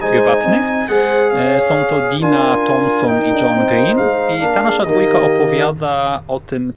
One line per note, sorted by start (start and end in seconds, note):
0.00 0.43 G#3
0.00 0.88 D#4
0.00 0.43 C5
0.00 0.88 G#5
0.43 0.87 C4
0.43 0.87 D#5
0.88 1.32 G#3
0.88 2.21 G#4
0.88 1.32 C5
0.88 1.30 F#5
1.30 2.20 C#4
1.30 2.19 C#5
1.30 2.18 F5
2.19 3.09 D4
2.19 3.07 F4
2.19 3.52 A#4
2.19 3.07 G#5
3.07 4.39 D#4
3.07 3.32 D#4
3.07 3.95 G5
3.32 3.54 D4
3.52 3.73 C4
3.52 4.40 C5
3.73 3.95 A#3
3.97 4.41 G#3
3.97 4.82 F5
4.39 4.85 A#3
4.39 4.83 D4
4.39 4.63 A#4
4.63 4.85 G#4
4.82 5.73 D#3
4.82 5.75 A#3
4.82 5.73 G4
4.82 5.70 D#5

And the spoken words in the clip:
prywatnych. E, są to Dina Thompson i John Green. I ta nasza dwójka opowiada o tym,